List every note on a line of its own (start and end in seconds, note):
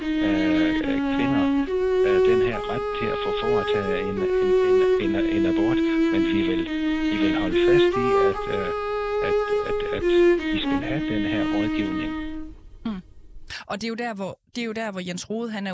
0.00 0.82 D#4
0.82 1.66 C#4
1.67 2.50 F#4
2.52 4.17 G#4
4.17 5.00 F#4
5.02 6.66 E4
6.66 7.50 D#4
7.52 7.91 F4
7.91 8.33 G4
8.34 10.00 G#4
10.01 10.38 F4
10.38 10.59 D#4
10.63 10.81 C#4
10.81 12.48 D#4